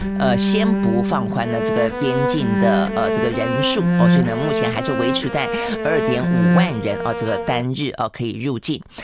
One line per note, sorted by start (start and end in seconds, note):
0.00 1.42 G3
1.43 1.90 A3
1.90 2.38 B3
2.39 2.86 G3
2.87 3.32 A3
3.32 3.77 C4
3.77 4.25 F3
4.27 4.74 A3
4.74 5.22 C4
5.24 5.71 A#3
5.71 6.19 A3
6.21 6.68 F3
6.68 7.63 A#3